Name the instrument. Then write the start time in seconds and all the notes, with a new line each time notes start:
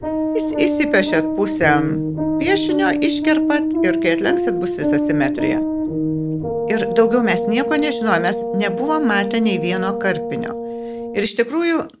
tuba
0.02 D#4
0.52 D4
1.06 D#4
1.61 D#3
2.17 D#4
2.69 D4
3.21 D#4
3.74 E4
4.26 F4
4.81 D4
5.37 D#4
5.87 D#3
6.43 A#3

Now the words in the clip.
įsipešėt pusę piešinio, iškerpat ir kai atlenksit bus visa simetrija. Ir daugiau mes nieko nežinojome, mes nebuvom matę nei vieno karpinio. Ir iš tikrųjų